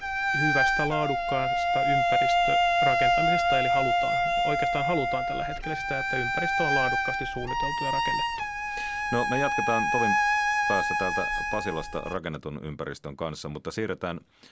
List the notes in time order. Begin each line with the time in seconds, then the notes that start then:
0.00 G5
0.90 F5
5.62 G5
7.47 A#5
8.39 G#5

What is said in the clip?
hyvästä laadukkaasta ympäristörakentamisesta, eli halutaan, oikeastaan halutaan tällä hetkellä sitä, että ympäristö on laadukkaasti suunniteltu ja rakennettu. No me jatketaan tovin päästä täältä Pasilasta rakennetun ympäristön kanssa, mutta siirretään